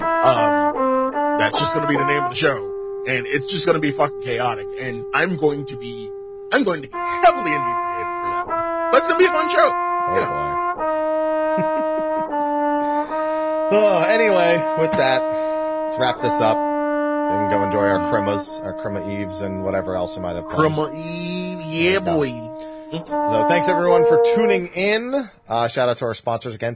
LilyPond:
\new Staff \with { instrumentName = "trombone" } { \time 4/4 \tempo 4 = 78 e'8 d'8 c'8 d'8 e'8 f'8 g'4~ | g'1~ | g'4 f'2 e'4 | f'2 dis'2 |
d'4 dis'2.~ | dis'4 d'2. | dis'1~ | dis'2 d'4 ais4 | }